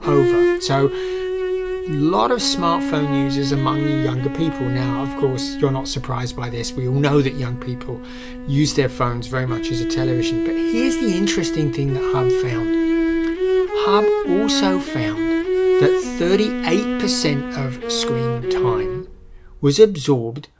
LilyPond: \new Staff \with { instrumentName = "viola" } { \time 4/4 \tempo 4 = 101 f'4 fis'2. | cis'2 dis'4 cis'4~ | cis'2 b2~ | b1 |
e'1 | fis'4 e'4. fis'8 gis'4 | cis'4 dis'8 e'8 fis'4 b4~ | b2 ais4 fis4 | }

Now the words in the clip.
over. So lot of smartphone users among younger people. Now, of course, you're not surprised by this. We all know that young people use their phones very much as a television. But here's the interesting thing that Hub found. Hub also found that 38% of screen time was absorbed